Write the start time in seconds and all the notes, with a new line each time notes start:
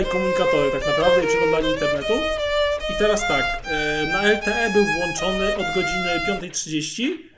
0.03 C5
0.81 D5
1.01 C5
1.21 A#4
1.61 C5
1.76 D5
2.01 D#5
2.38 D5
2.79 D#5
3.18 F5
3.64 G5
4.41 G#5
5.17 D#5
5.59 F5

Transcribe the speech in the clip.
i komunikatory tak naprawdę i przeglądanie internetu. I teraz tak, e, na LTE był włączony od godziny 5.30